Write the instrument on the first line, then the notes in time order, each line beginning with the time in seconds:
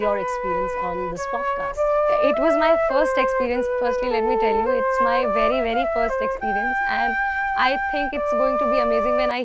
flute
0.00 B4
1.16 C#5
1.76 D5
2.33 E5
2.89 C5
3.52 B4
4.10 A4
4.65 C5
5.22 D5
5.51 E5
5.71 F5
5.83 E5
6.08 C5
6.40 G5
8.14 D5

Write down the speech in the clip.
your experience on this podcast? it was my first experience firstly let me tell you it's my very very first experience and i think it's going to be amazing when i